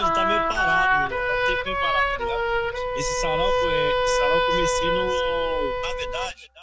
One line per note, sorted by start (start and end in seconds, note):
0.00 0.55 E4
0.55 1.09 F#4
1.10 1.65 B4
1.65 2.19 C#5
2.19 2.72 A#4
2.72 6.27 B4